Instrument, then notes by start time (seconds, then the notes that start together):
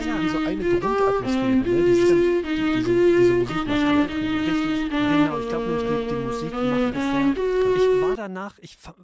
viola
0.00 D#4
0.61 F4
0.81 G4
1.22 C4
1.65 F4
2.43 D#4
2.84 F4
3.48 D#4
3.66 D4
4.08 D#4
4.91 D4
5.30 A#3
6.52 B3
6.93 C#4
7.36 F#4